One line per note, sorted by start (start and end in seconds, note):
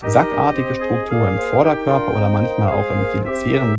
0.01 0.29 D#4
0.01 0.80 G4
0.01 0.53 A#4
0.01 1.09 D#5
0.29 0.52 D4
0.52 1.06 C4
0.52 1.07 C5
0.80 1.61 G#4
1.09 1.61 A#3
1.09 1.36 D5
1.09 1.64 F5
1.36 1.63 C5
1.61 1.89 D#4
1.61 1.87 G4
1.61 2.17 A#4
1.61 2.67 G5
1.87 2.14 D4
1.87 2.14 F4
2.14 2.41 C4
2.14 2.68 D#4
2.14 3.51 C5
2.41 2.68 A#3
2.67 2.95 G#3
2.67 3.24 G#4
2.67 3.21 F5
2.95 3.22 A#3
3.24 3.51 C4
3.24 3.76 G4
3.24 3.76 E5
3.51 3.76 C#4
3.51 3.76 A#4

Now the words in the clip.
sackartige Struktur im Vorderkörper oder manchmal auch im chelicären